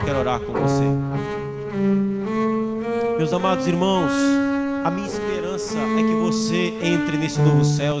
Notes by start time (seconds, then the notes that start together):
0.00 G#3
0.58 C#3
1.14 G#3
1.71 G3
2.25 A3
2.82 A#3
3.39 C4
3.94 C#4
5.11 G#3
5.68 A3
6.81 D4
7.35 D3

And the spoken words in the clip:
quero orar com você. Meus amados irmãos, a minha esperança é que você entre nesse novo céu